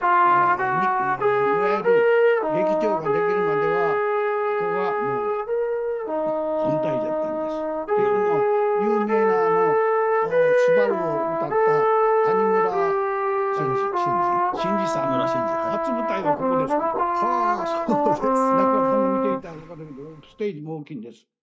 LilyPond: \new Staff \with { instrumentName = "trombone" } { \time 4/4 \tempo 4 = 99 f'4 fis'4 gis'4 ais'4 | dis'4 gis'2.~ | gis'4 ais'4 dis'2~ | dis'4 gis'2 a'4~ |
a'4 b'4 e'4 a'4~ | a'4 g'2 f'4 | e'2~ e'8. d'16 c'8 d'16 e'16 | f'4 e'8 d'8 c'2 | }